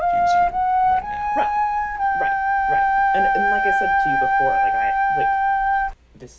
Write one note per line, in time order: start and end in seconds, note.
0.00 0.49 F5
0.51 1.00 F#5
1.01 1.97 G#5
1.97 5.91 G5